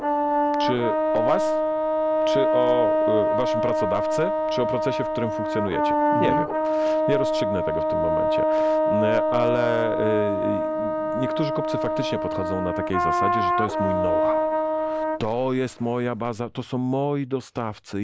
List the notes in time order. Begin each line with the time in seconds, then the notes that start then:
0.00 D4
0.77 D#4
5.72 D4
6.49 D#4
12.92 F4
13.69 D#4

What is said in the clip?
Czy o Was, czy o y, Waszym pracodawcy, czy o procesie, w którym funkcjonujecie? Nie Mhm. wiem. Nie rozstrzygnę tego w tym momencie. Y, Ale y, niektórzy kupcy faktycznie podchodzą na takiej zasadzie, że to jest mój know-how. To jest moja baza, to są moi dostawcy.